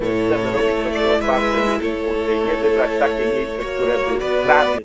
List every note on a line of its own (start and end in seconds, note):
0.00 0.56 A2
0.00 3.59 E4
0.00 1.20 A4
0.00 0.92 C#5
0.60 1.20 A3
0.92 1.20 D5
1.20 1.80 G#3
1.20 1.78 B4
1.20 1.80 E5
1.78 3.61 A3
1.78 3.58 A4
1.78 4.19 C#5
3.58 4.22 A#3
3.58 4.79 F#4
3.58 4.18 C#5
4.19 4.79 B3
4.19 4.79 B4
4.19 4.79 D5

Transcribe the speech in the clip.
chcemy robić to przy otwartej kurtynie, wybrać takie miejsce, które by prawie